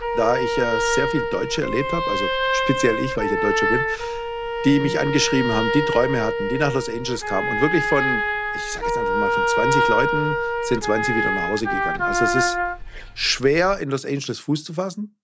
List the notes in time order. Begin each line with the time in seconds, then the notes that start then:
0.00 A#4
1.61 C5
3.18 A4
3.99 A#4
7.21 G#4
8.81 A#4
10.81 G#4
11.64 G4
11.98 F4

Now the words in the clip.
Da ich äh, sehr viel Deutsche erlebt habe, also speziell ich, weil ich ja Deutscher bin, die mich angeschrieben haben, die Träume hatten, die nach Los Angeles kamen und wirklich von ich sage jetzt einfach mal, von 20 Leuten sind 20 wieder nach Hause gegangen. Also es ist schwer, in Los Angeles Fuß zu fassen.